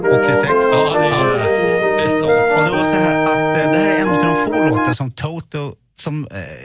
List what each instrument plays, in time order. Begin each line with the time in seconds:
0.00 tuba G3, trombone A#3, horn D#4, trumpet A#4
0.23 horn D4
0.46 tuba A3, horn C4, trombone F4, trumpet C5
0.69 trombone D#4
0.90 tuba A#3, trombone D4, horn F4, trumpet D5
1.15 tuba G#3, trombone C4
1.32 tuba G3, horn G4, trumpet D#5
1.39 trombone A#3
1.57 tuba F3, horn G#4
1.79 tuba G3, trombone D#4, horn A#4
2.00 tuba D#3
2.25 tuba A#3, trumpet F5
2.48 trombone D4
2.71 tuba D#3, trombone D#4, trumpet G5
3.61 tuba D#4
4.03 tuba D4, trombone F4, trumpet G#5
4.50 tuba D#4, trombone D#4, trumpet G5
4.73 trombone F4, trumpet G#5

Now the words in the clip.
86. Ja, det är bästa året. Och det var så här att eh, det här är en av de få låtar som Toto som eh,